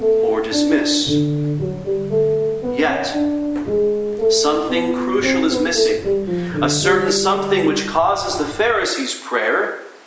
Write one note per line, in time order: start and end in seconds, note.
0.00 0.51 A3
0.51 1.03 D4
1.07 1.59 D3
1.59 1.85 F#3
1.85 2.10 G3
2.10 2.62 A3
2.62 2.88 B3
2.88 3.12 C#4
3.12 3.64 D4
3.66 4.18 G#3
4.18 4.68 A3
4.68 5.21 B3
5.22 5.49 C4
5.50 5.73 B3
5.73 6.00 A3
6.04 6.27 G3
6.27 6.53 F3
6.54 6.80 D3
6.82 7.86 G3